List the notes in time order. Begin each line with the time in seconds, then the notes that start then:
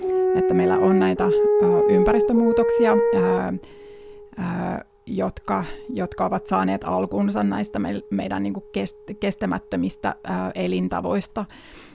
0.00 F#4
1.16 G#4
2.33 A#4
3.44 G#4